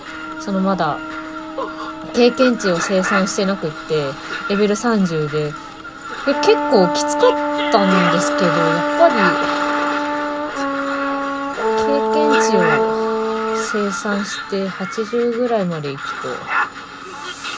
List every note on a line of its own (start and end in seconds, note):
0.00 6.31 D#4
6.31 10.52 D4
10.52 11.57 C#4
11.59 13.69 A3